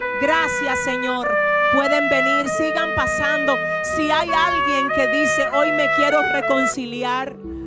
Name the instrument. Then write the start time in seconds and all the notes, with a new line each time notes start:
trumpet
0.00 B4
1.22 D5
1.83 E5
2.45 D#5
4.27 C#5
4.88 D#5
5.52 E5
6.09 F#5
6.41 E5